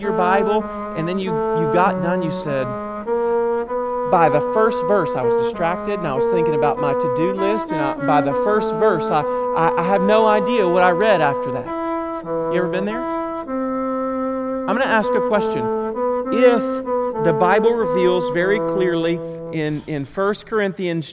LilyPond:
\new Staff \with { instrumentName = "bassoon" } { \time 4/4 \tempo 4 = 98 a4 gis4 a4 fis4 | gis4 ais4 b2~ | b8 ais8 gis4 ais4 b4 | e'8 dis'8 cis'8 b8 a4 b4~ |
b2. e'4 | e4 e'4 c'2~ | c'8 b8 a4 b8 c'4 b8 | a4 b4 e2 | }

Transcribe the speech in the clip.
your Bible, and then you, you got done, you said, by the first verse, I was distracted and I was thinking about my to do list. And I, by the first verse, I, I, I have no idea what I read after that. You ever been there? I'm going to ask a question. If the Bible reveals very clearly in, in 1 Corinthians